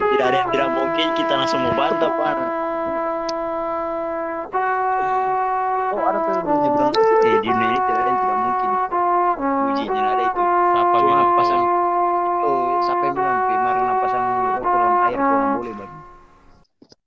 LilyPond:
\new Staff \with { instrumentName = "trombone" } { \time 4/4 \tempo 4 = 123 gis'8 fis'8 e'2.~ | e'1~ | e'4~ e'16 fis'2~ fis'8.~ | fis'16 e'4 d'4 a'4 fis'8.~ |
fis'2~ fis'16 f'4 cis'8.~ | cis'16 fis'4 f'2~ f'8.~ | f'2. fis'4~ | fis'2 f'4 cis'4 | }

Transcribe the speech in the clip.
tidak ada yang tidak mungkin kita langsung mau bantah pan. Oh ada tuh dunia bilang eh di dunia ini tidak ada yang tidak mungkin. Ruji nyana ada itu. Siapa Cuma bilang pasang itu siapa yang bilang Pimar kena pasang rokok dalam air kurang boleh babi.